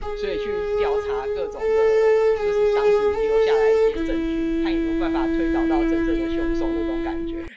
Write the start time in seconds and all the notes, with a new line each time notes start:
0.01 G#4
1.59 A4
2.37 G#4
3.14 A4
3.95 E4